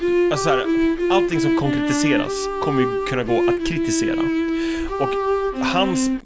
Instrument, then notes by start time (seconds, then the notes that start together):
viola
0.00 F4
0.34 G4
0.64 E4
0.97 F4
1.32 E4
1.63 D4
2.25 G4
3.27 F4
3.59 E4
4.88 G4
5.52 C4